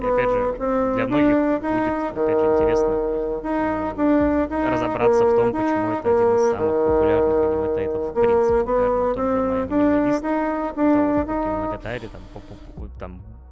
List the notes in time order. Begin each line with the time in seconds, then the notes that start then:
0.00 B3
0.59 C4
1.09 D4
1.61 D#4
2.14 D#3
3.42 D#4
3.96 D4
4.49 D#4
5.00 A#3
5.52 D#4
6.03 A#3
6.57 D#3
8.14 A#3
8.65 B3
9.15 C4
9.69 D4
10.21 D#4
10.75 D4
11.26 D#4